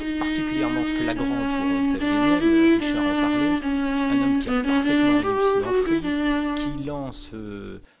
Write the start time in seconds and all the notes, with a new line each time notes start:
0.00 D#4
1.16 C#4
2.00 D4
2.40 E4
2.80 D4
3.62 C#4
4.47 B3
4.64 C#4
4.83 D4
5.23 G4
5.64 F#4
5.86 E4
6.02 D4